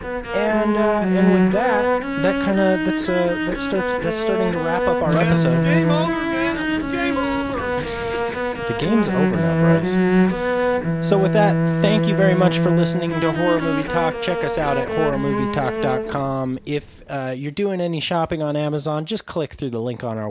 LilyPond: \new Staff \with { instrumentName = "cello" } { \time 4/4 \tempo 4 = 119 b8 ais8 gis4 fis4 b4 | cis'4 dis'4 e'8 dis'8 cis'8 b8 | a4 b4 e2 | e'4 dis'8 cis'4. b8 ais8~ |
ais8 b8 ais8 gis8 fis8 e4 fis8~ | fis8 b4 e2~ e8~ | e2 e'8 dis'8 cis'8 b8 | ais4 b8 a8 gis4 a4 | }